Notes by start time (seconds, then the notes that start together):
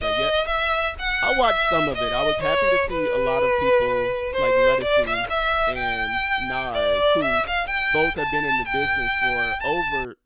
0.01 D#5
0.46 E5
0.98 F#5
1.43 E5
1.95 D#5
2.40 C#5
2.89 B4
4.32 C5
4.81 D5
5.06 E5
5.14 F5
5.29 E5
5.75 G5
6.74 D5
7.21 E5
7.47 F5
7.67 G5
8.17 A5
8.65 G5
9.60 A5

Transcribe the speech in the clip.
that yet. I watched some of it. I was happy to see a lot of people like Lettucey and Nas, who both have been in the business for over